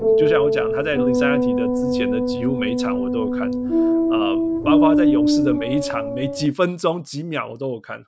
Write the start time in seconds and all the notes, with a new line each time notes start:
0.00 A3
0.94 B3
3.69 E4
4.64 D4
5.53 C#4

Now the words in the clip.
就像我讲，他在 Linsanity 的之前的几乎每一场我都有看。呃，包括他在勇士的每一场，每几分钟、几秒，我都有看。